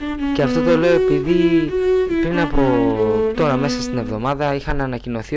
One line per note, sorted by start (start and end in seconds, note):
0.00 0.19 D4
0.19 0.40 C#4
0.40 0.80 B3
0.80 1.23 F#4
1.25 1.67 E4
1.68 2.09 F#4
2.09 2.30 E4
2.32 2.52 D4
2.52 2.94 C#4
2.95 3.35 A3
3.35 4.19 B3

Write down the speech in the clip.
και αυτό το λέω επειδή πριν από τώρα μέσα στην εβδομάδα είχαν ανακοινωθεί